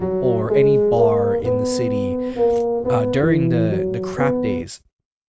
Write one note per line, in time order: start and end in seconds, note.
0.00 0.46 F#3
0.48 0.95 G#3
0.95 1.43 A#3
1.44 2.36 B3
2.36 2.83 A#3
2.84 3.20 B3
3.21 3.69 E3
3.69 4.17 F#3
4.17 4.63 B3